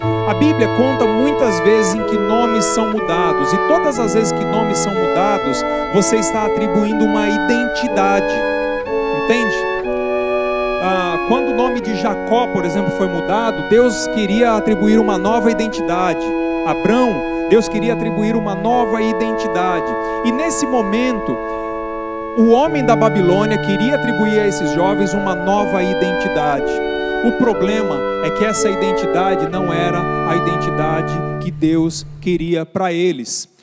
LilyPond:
<<
  \new Staff \with { instrumentName = "oboe" } { \time 4/4 \tempo 4 = 61 cis''4. d''8 e''4 d''4 | e''2. fis''4 | gis''4 a''4 gis''2 | fis''1 |
gis''2. a''4~ | a''2. fis''4~ | fis''2 g''4 fis''4 | e''2 d''2 | }
  \new Staff \with { instrumentName = "flute" } { \time 4/4 a'2 b'4 a'4 | gis'4 a'2. | b'4 cis''4 d''4 cis''8 b'8 | ais'2 b'2~ |
b'2. cis''4~ | cis''2. a'4~ | a'2 b'4 fis'4 | b'4 a'8 g'8 fis'2 | }
  \new Staff \with { instrumentName = "horn" } { \time 4/4 e'2. fis'4 | b4 cis'8 d'8 e'8 cis'8 d'4~ | d'4 cis'8 fis'4. f'4 | cis'2 dis'8 e'8 fis'8 dis'8 |
e'1~ | e'2. d'4~ | d'1~ | d'4 cis'4 a2 | }
  \new Staff \with { instrumentName = "tuba" } { \time 4/4 a,4 a4 gis4 fis4 | e4 a8 b8 cis'8 a8 d'4 | gis4 a4 b4 cis'4 | fis2 b8 cis'8 dis'8 b8 |
e'2 e4 a4~ | a2. d4~ | d4 d'8 cis'8 b4 a4 | g4 a4 d2 | }
>>